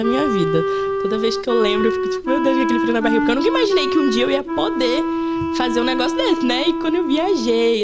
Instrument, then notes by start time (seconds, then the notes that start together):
clarinet
0.01 G4
1.46 F#4
2.24 E4
2.98 D4
3.34 E4
3.68 F#4
4.44 E4